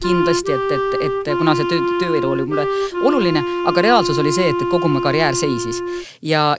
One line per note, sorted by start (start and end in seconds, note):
0.01 0.43 F4
0.43 1.26 G4
1.26 2.48 F4
2.48 2.90 G4
2.91 6.03 F4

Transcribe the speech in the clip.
kindlasti, et, et, et kuna see töö, tööelu oli mulle oluline, aga reaalsus oli see, et kogu mu karjäär seisis. ja,